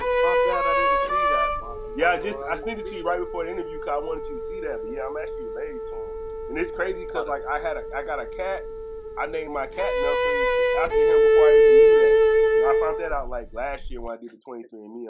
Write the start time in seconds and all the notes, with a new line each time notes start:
0.00 B4
0.52 C#5
1.09 D5
1.60 A4
9.78 B4
10.90 A4